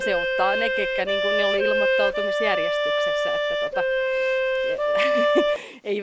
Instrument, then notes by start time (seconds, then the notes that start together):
clarinet
0.00 C5
1.06 D5
1.59 C5
2.12 D5
3.72 C5
4.77 D5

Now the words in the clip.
se ottaa ne, ketkä niin kuin ne oli ilmoittautumisjärjestyksessä, että tota, ei